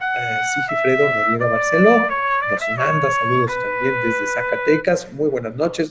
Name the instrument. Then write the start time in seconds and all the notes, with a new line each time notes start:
trumpet
0.00 F#5
0.68 E5
1.40 D5
2.09 C#5
2.41 D5
2.60 E5
2.77 C#5
3.47 B4